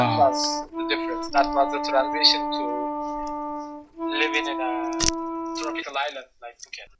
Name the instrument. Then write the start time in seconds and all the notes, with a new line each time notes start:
saxophone
0.00 D4
0.69 E4
1.28 D4
3.93 E4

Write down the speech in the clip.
that was the difference. That was the transition to living in a tropical island like Phuket.